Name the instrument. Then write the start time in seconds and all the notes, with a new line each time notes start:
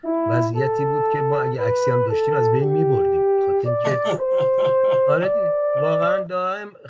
horn
0.03 E4
0.54 A4
1.57 B4
2.09 A4
2.60 G4
3.64 D5
4.18 C5
5.21 D5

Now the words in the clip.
وضعیتی بود که ما اگه عکسی هم داشتیم از بین میبردیم. بخاطر اینکه آره دی. واقعا دائم